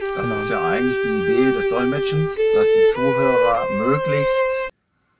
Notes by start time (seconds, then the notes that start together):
0.00 G4
2.36 A4
2.95 B4
3.55 C5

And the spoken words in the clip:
Das genau. ist ja eigentlich die Idee des Dolmetschens, dass die Zuhörer möglichst